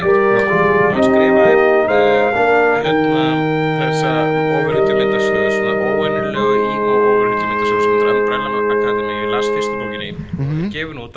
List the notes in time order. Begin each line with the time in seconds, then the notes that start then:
0.00 G3 G4 A#4 D5
0.48 F4 G#4
0.92 C4 D#4 G4 D#5
1.44 A#3
1.87 G#3 C5 F5
2.34 A#3 D4 A#4
2.80 D#3 D#4 G5
4.71 G3 D#5
6.34 G#3 G#4 C5